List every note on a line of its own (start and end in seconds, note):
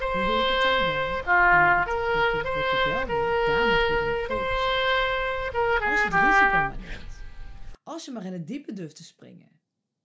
0.00 1.22 C5
1.26 1.86 F4
1.86 2.44 A#4
2.44 3.05 C5
3.08 4.29 A#4
4.29 5.51 C5
5.53 5.80 A#4
5.80 6.11 G#4
6.11 6.72 G4